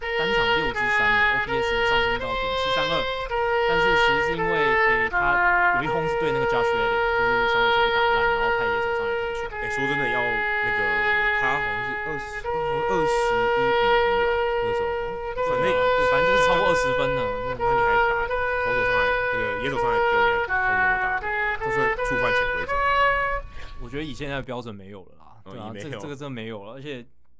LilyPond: \new Staff \with { instrumentName = "oboe" } { \time 4/4 \tempo 4 = 82 ais'4 gis'4 ais'4 c''4~ | c''8 ais'4. a'4 f'4 | ais'1~ | ais'4 gis'2.~ |
gis'4 ais'2.~ | ais'4 b'2. | ais'4 b'2 ais'4 | fis'4 gis'8 a'8 b'4 cis''4 | }